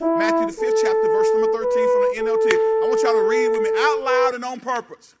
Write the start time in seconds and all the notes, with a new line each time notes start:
0.00 E4
0.57 A4
1.60 B4
2.17 A4
4.05 B4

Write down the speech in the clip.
Matthew, the fifth chapter, verse number 13 from the NLT. I want y'all to read with me out loud and on purpose.